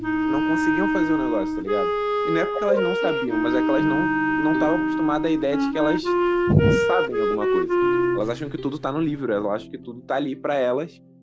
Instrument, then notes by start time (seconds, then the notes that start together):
clarinet
0.00 D#4
1.64 G#4
2.73 A#4
3.27 D#4
5.47 C#4
5.71 D#4
6.02 F4
6.55 A#4
7.10 G#4
7.38 F#4
7.66 F4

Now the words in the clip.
não conseguiam fazer o negócio, tá ligado? E não é porque elas não sabiam, mas é que elas não não estavam acostumadas à ideia de que elas sabem alguma coisa. Elas acham que tudo tá no livro, elas acham que tudo tá ali pra elas,